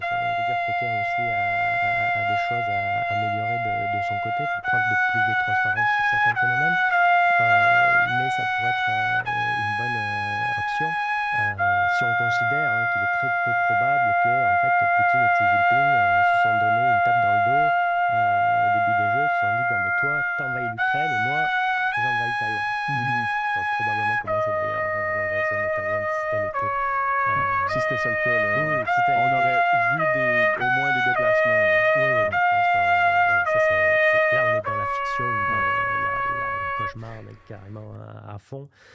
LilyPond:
\new Staff \with { instrumentName = "trumpet" } { \time 4/4 \tempo 4 = 52 f''1 | fis''4 gis''8 fis''8 f''4 fis''4 | gis''2 f''2~ | f''1~ |
f''2 fis''4 gis''4~ | gis''4 dis''2 cis''4 | dis''4 f''4 dis''8 fis''8 dis''4 | f''4 dis''4 cis''2 | }